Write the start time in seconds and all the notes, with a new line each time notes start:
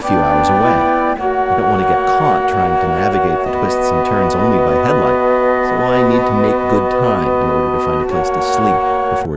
0.00 B3 D4 D5 G5
0.58 E4
1.16 A#3 F#4 C#5 F#5
3.43 B3 B4 D#5
8.08 A#3 C#5 F#5